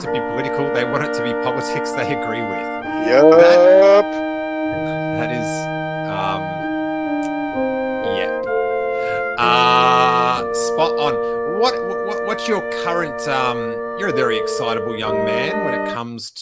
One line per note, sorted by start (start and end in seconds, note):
0.00 2.83 A#3
0.00 2.85 D4
0.00 7.50 A#4
0.00 1.92 A#4
1.92 2.81 F5
2.81 4.71 D#4
2.81 8.46 D#4
2.81 8.44 G5
4.72 6.59 D#3
6.60 7.04 D#4
7.04 7.51 D4
7.53 8.00 C4
7.53 9.39 C5
8.02 8.46 A#3
8.45 9.40 A3
8.45 15.02 F4
8.45 9.39 F5
9.39 10.34 F3
9.39 10.33 A4
9.39 10.34 D#5
10.34 14.09 A#3
10.34 15.96 A#4
10.34 15.02 D5
14.09 15.02 A3
15.02 15.96 G3
15.02 15.49 D#4
15.02 15.96 D#5
15.50 15.96 D4